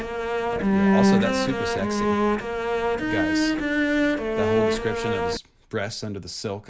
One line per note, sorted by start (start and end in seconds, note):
0.00 0.59 A#3
0.61 1.21 G3
1.22 1.49 C4
1.49 1.78 A#3
1.79 2.39 G#3
2.40 2.99 A#3
2.99 3.58 D#4
3.59 4.17 D4
4.17 4.77 A3
4.77 5.36 A#3